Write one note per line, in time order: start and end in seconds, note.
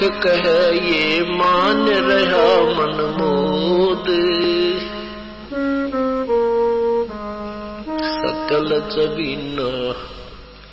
0.00 1.55 G#3
1.55 1.94 C#4
1.94 2.33 C4
2.33 2.73 A#3
2.74 3.13 G#3
3.14 3.89 F#3
3.89 5.47 G#3
5.50 5.89 C#4
5.90 6.26 C4
6.26 7.05 A#3
7.07 7.85 G#3
7.85 8.63 D#4
8.63 9.42 G#3